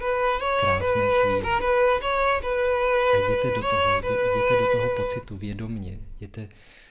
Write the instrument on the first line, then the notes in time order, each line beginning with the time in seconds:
violin
0.00 B4
0.40 C#5
0.80 B4
1.43 A#4
1.60 B4
2.01 C#5
2.42 B4
3.61 C#5
4.02 B4